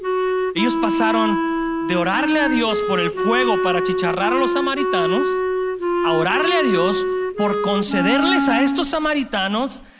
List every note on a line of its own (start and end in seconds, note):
0.00 0.52 F#4
0.55 2.11 E4
2.11 2.63 D#4
2.65 3.13 G#4
3.13 4.17 F#4
4.19 4.71 F4
4.73 5.78 F#4
5.78 6.28 F4
6.28 7.32 F#4
7.33 7.85 G#4
7.86 8.90 C#4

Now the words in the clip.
Ellos pasaron de orarle a Dios por el fuego para chicharrar a los samaritanos, a orarle a Dios por concederles a estos samaritanos